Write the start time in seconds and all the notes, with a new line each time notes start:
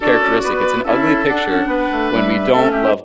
0.00 D4 F#4 A4 D5
0.20 C#4
0.43 B3 B4
0.83 C#4 E4 A4 E5
1.25 D4 F#5
1.48 C#4
1.66 B3 B4
1.91 A3
2.13 G3 E5
2.52 A3 C#4 A4
2.72 G4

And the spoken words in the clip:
characteristic, it's an ugly picture when we don't love